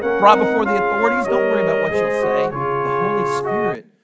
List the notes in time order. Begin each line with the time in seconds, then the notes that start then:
0.00 A#3 C#4 A#4 F#5
0.30 C4 D#4
0.62 C#4 F4 G#4 F5
0.96 C#5
1.24 G3 A#4 D#5
1.90 G#3 G#4 C5
2.21 F#4
2.49 C#3 F4 G#4 C#5
3.43 F#4 D#5